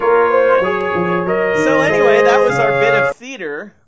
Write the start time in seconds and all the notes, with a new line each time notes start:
0.00 A#3 F4 A#4 C#5
0.30 C5
0.60 F#3 G#4 C#5
0.94 F3
1.25 F#3 A#4 D#5
1.54 D#3
1.87 G#3 G#4 C5
2.48 C#3 C#5 F5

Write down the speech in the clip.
Yeah, okay, later. So anyway, that was our bit of theater.